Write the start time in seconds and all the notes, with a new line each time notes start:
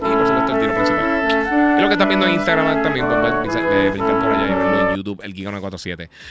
0.00 A2 C#4 E4 A4
0.48 A3 A4 E5
0.75 B3 D4
0.98 C#4 E4
1.21 A3 C#4
1.44 D4 F#5
1.96 G3 B4 E5
2.46 A3 C#4 A4
2.74 G#4
2.96 D3 A3 F#4 D5
3.21 C#5
3.44 E3 E4 G#4 B4
3.68 D4
3.96 A2 C#4 E4 A4
4.46 F#3 A4 D5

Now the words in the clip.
Y por supuesto el tiro principal. Y lo que están viendo en Instagram también pueden eh, brincar por allá y verlo en YouTube, el Giga 947.